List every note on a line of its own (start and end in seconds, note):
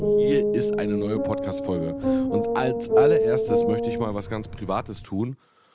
0.00 1.15 G#3
1.15 2.02 C#4
2.03 2.29 C4
2.29 2.88 A#3
2.89 3.47 A3
3.47 4.05 A#3